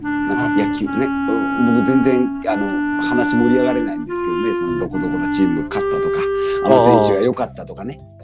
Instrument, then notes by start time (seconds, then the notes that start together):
clarinet
0.00 D4
0.82 C#4
2.46 D4
4.06 F4
4.89 D4
5.70 G4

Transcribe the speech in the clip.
なんか野球ね、僕全然あの話盛り上がれないんですけどね。そのどこどこのチーム勝ったとかあの選手が良かったとかね